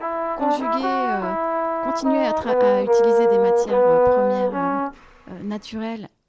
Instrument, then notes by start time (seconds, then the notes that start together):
trombone
0.00 E4
0.39 D4
0.60 E4
0.82 F#4
1.21 E4
2.03 D#4
2.46 B3
2.85 A#3
3.69 B3
4.51 C#4